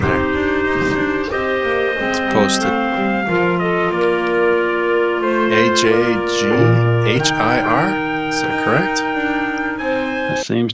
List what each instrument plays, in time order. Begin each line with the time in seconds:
0.00 double bass C4, clarinet D#4 G4, trumpet C5
0.34 double bass D4
0.65 double bass D#4
0.95 double bass D4
1.28 double bass C4, clarinet G4 C5, trumpet D#5
1.62 double bass A#3
1.98 double bass G#3, clarinet C4
2.27 double bass G3
2.59 double bass A3, trumpet F5
2.94 double bass G3
3.25 double bass F3, clarinet F4 A#4
3.58 clarinet A4, trumpet D#5
3.90 double bass A#3, clarinet A#4, trumpet D5
5.20 double bass A3, trumpet C5, clarinet C5
5.86 double bass A#3, clarinet A#4, trumpet D5
6.54 double bass A#2
7.15 double bass D#3, clarinet D#4, trumpet G5
8.49 double bass D#4
9.14 double bass D4
9.77 double bass C4, clarinet C5, trumpet G#5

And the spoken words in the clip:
there. It's posted. A J G H I R. Is that correct? That seems